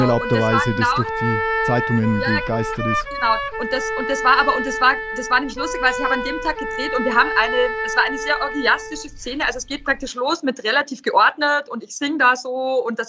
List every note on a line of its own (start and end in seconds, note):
0.00 1.01 B4
1.03 2.01 A4
2.01 2.51 B4
2.51 2.76 A4
2.78 3.03 D5
3.05 3.51 C#5
3.51 5.53 A4
5.56 6.55 B4
6.55 9.08 A4